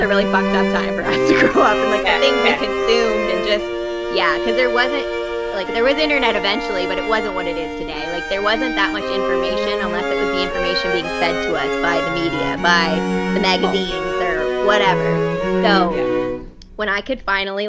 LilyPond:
<<
  \new Staff \with { instrumentName = "violin" } { \time 4/4 \tempo 4 = 117 d''2 c''4 dis''4 | f''4 dis''2 d''4~ | d''2. f''4~ | f''2.~ f''8 g''8~ |
g''4. dis''2 f''8~ | f''8 g''4 gis''8 fis''8 f''4.~ | f''8 fis''2.~ fis''8 | dis''4 cis''2 b'4 | }
  \new Staff \with { instrumentName = "violin" } { \time 4/4 b'2 g'4 c''4 | d''4 c''2 ais'4~ | ais'1~ | ais'1~ |
ais'4. c''2 cis''8~ | cis''4. dis''4 cis''4. | b'8 ais'2~ ais'8 cis''4 | b'2 ais'4 fis'4 | }
  \new Staff \with { instrumentName = "viola" } { \time 4/4 g'2 dis'4 g'4 | gis'4 g'4 f'2~ | f'2. d'4~ | d'2.~ d'8 dis'8~ |
dis'4. g'4 gis'4.~ | gis'8 ais'4 gis'2 cis'8~ | cis'2. fis'4~ | fis'4 gis'4 fis'8 e'8 dis'4 | }
  \new Staff \with { instrumentName = "cello" } { \time 4/4 g2 c4 c'4 | b4 c'8 ais8 a4 ais4~ | ais1~ | ais2.~ ais8 dis'8~ |
dis'4. c'4 gis4 cis'8~ | cis'8 c'8 ais8 c'4 cis'4 cis8~ | cis8 fis2~ fis8 ais4 | b4 e4 fis4 b,4 | }
>>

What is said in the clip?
a really fucked up time for us to grow up and like Yeah, the things yeah. we consumed and just yeah, cuz there wasn't like there was internet eventually, but it wasn't what it is today. Like there wasn't that much information unless it was the information being fed to us by the media, by the magazines or whatever. So Yeah. When I could finally